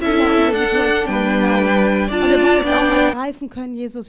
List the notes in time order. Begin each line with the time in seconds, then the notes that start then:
0.00 C#4 E4 A4 E5
0.51 D4 F#5
1.06 G3 B4 G5
2.07 D4 F4 D5 A5
2.63 B3 D4 G5